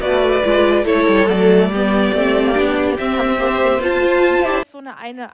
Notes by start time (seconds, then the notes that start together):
0.00 B3 F#4 B4 D5
0.22 A3
0.44 G#3 F4
0.84 A3 E4 A4 C#5
1.07 G3
1.26 F#3 A3 D5
1.69 G3 B3 G4
2.13 A3 C4
2.53 B3 D4
2.97 C4 E5
3.38 G4 C5
3.79 F4 A5
4.44 E4 G4